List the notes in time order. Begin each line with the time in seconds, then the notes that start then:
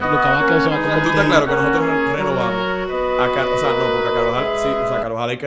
0.00 B3 F#4 D#5
0.37 A#3 C#4 C#5
0.69 G#3 D#4 G#4 B4
1.42 A#3 C#4 F#4 C#5
1.81 G#4
2.17 F#3 F#4 A#4
2.87 B3 B4 D#5
3.62 A#3
4.34 G#3 G#4 E5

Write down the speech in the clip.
eh, Lucas Vázquez se va a sea, tú convertir... estás claro que nosotros re- renovamos a Car o sea, no, porque a Carvajal, sí, o sea, a Carvajal hay que